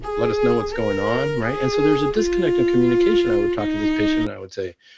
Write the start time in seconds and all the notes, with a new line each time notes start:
0.03 G#4
0.72 A#4
1.43 G#4
2.15 F4
3.57 D#4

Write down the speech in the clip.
let us know what's going on, right? And so there's a disconnect in communication. I would talk to this patient and I would say,